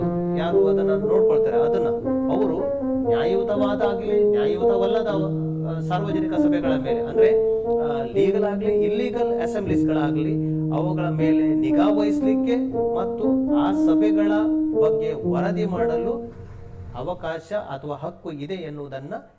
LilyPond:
\new Staff \with { instrumentName = "tuba" } { \time 4/4 \tempo 4 = 118 f4 g4 a4 ais4 | c'4 cis'8 c'8 ais4 c'8 ais8 | gis4 ais4 dis2 | dis'8 d'8 c'8 ais8 a4 ais4 |
g4 gis4 ais4 dis4~ | dis2 dis'4 d'4 | c'4 ais4 c'8 d'8 dis'4~ | dis'4 a4 f4 ais4 | }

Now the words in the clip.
ಯಾರು ಅದನ್ನು ನೋಡ್ಕೊಳ್ತಾರೆ, ಅದನ್ನು ಅವರು ನ್ಯಾಯಯುತವಾದಾಗಲಿ, ನ್ಯಾಯಯುತವಲ್ಲದ ಸಾರ್ವಜನಿಕ ಸಭೆಗಳ ಮೇಲೆ, ಅಂದರೆ ಲೀಗಲ್ ಆಗಲಿ ಇಲ್ಲೀಗಲ್ ಅಸೆಂಬ್ಲೀಸ್ಗಳಾಗಲಿ ಅವುಗಳ ಮೇಲೆ ನಿಗಾ ವಹಿಸಲಿಕ್ಕೆ ಮತ್ತು ಆ ಸಭೆಗಳ ಬಗ್ಗೆ ವರದಿ ಮಾಡಲು ಅವಕಾಶ ಅಥವಾ ಹಕ್ಕು ಇದೆ ಎನ್ನುವುದನ್ನು